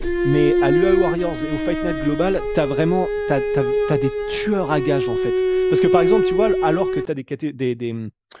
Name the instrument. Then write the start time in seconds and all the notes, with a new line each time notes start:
viola
0.03 F4
1.18 D#4
2.37 G#4
4.70 F#4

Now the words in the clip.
mais à l'UAE Warriors et au Fight Night Global, t'as vraiment, t'as, t'as, des tueurs à gages, en fait. Parce que par exemple, tu vois, alors que t'as des, des, des, des,